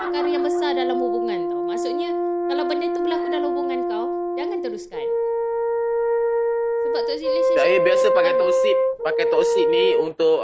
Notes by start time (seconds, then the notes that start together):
0.00 F4
4.92 A#4
7.22 C5
8.98 A#4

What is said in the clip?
perkara yang besar dalam hubungan tau. Maksudnya, kalau benda tu berlaku dalam hubungan kau, jangan teruskan. Sebab toxic relationship... Saya biasa pakai toksik. Pakai toksik ni untuk